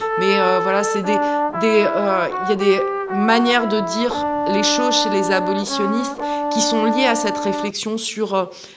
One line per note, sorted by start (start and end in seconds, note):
0.00 1.02 A4
1.03 1.52 D4
1.52 2.29 E4
2.30 2.55 F#4
2.59 3.08 G4
3.08 3.57 F#4
3.57 4.08 E4
4.12 5.66 D4
5.66 6.17 C#4
6.19 7.71 D4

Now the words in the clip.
mais voilà, c'est des, il y a des manières de dire les choses chez les abolitionnistes qui sont liées à cette réflexion sur